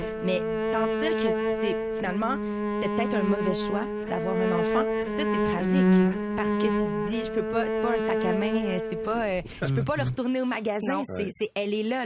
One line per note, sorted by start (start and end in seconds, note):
0.00 2.03 A3
2.04 4.07 G#3
4.07 5.05 A3
5.05 5.56 G#3
5.60 6.11 F#3
6.12 7.11 G#3
7.11 9.15 A3